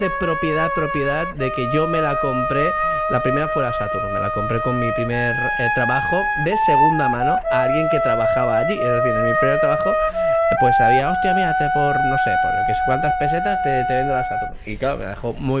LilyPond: \new Staff \with { instrumentName = "flute" } { \time 4/4 \tempo 4 = 132 cis''2. dis''4~ | dis''1~ | dis''2.~ dis''16 gis''8.~ | gis''2~ gis''16 a''4 gis''8 fis''16~ |
fis''16 e''2. dis''8.~ | dis''2~ dis''16 e''4 g''8.~ | g''16 fis''2.~ fis''8.~ | fis''1 | }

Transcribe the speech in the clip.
de propiedad, propiedad, de que yo me la compré, la primera fue la Saturn. Me la compré con mi primer eh, trabajo de segunda mano a alguien que trabajaba allí. Es decir, en mi primer trabajo, pues había, hostia, mírate por, no sé, por que sé cuántas pesetas te, te vendo la Saturn. Y claro, me la dejó muy